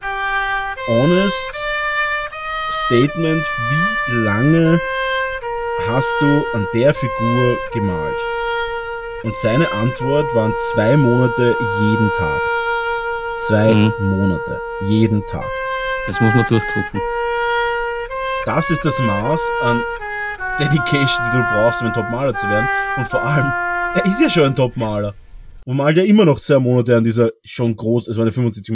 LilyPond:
\new Staff \with { instrumentName = "oboe" } { \time 4/4 \tempo 4 = 78 g'4 c''4 d''4 dis''4 | d''2 c''4 ais'4~ | ais'4 c''4 ais'2 | c''4 ais'2.~ |
ais'1 | c''4 g'8 gis'8 ais'4. c''8 | cis''8 c''8 ais'4 gis'8 fis'8 f'4~ | f'4 g'4 f'2 | }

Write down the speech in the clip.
honest Statement, wie lange hast du an der Figur gemalt? Und seine Antwort waren zwei Monate jeden Tag. Zwei mhm. Monate jeden Tag. Das muss man durchdrucken das ist das Maß an Dedication, die du brauchst, um ein Top-Maler zu werden. Und vor allem, er ist ja schon ein Top-Maler. Und malt ja immer noch zwei Monate an dieser schon groß, es war eine 75